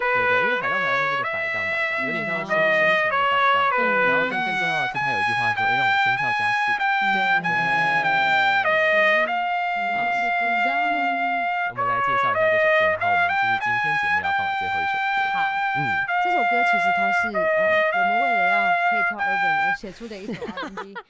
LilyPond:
\new Staff \with { instrumentName = "trumpet" } { \time 4/4 \tempo 4 = 97 b'4 cis''4 e''2 | dis''4 cis''4 b'4 fis''4 | gis''4 g''4 gis''4 g''4 | gis''4 g''4 dis''4 f''4~ |
f''2. cis''4 | dis''4 f''8 g''8 gis''4 g''4~ | g''2 f''2 | dis''4 f''2 g''4 | }